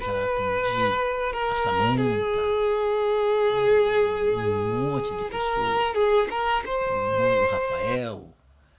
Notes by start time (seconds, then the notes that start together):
0.00 B4
1.32 A#4
1.97 G#4
5.32 A#4
5.94 G#4
6.30 A#4
6.65 C5